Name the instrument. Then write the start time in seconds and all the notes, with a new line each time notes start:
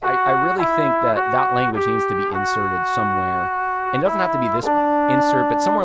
trombone
0.03 F#4
0.59 E4
1.16 F#4
1.74 G4
2.34 F#4
4.05 E4
4.65 D4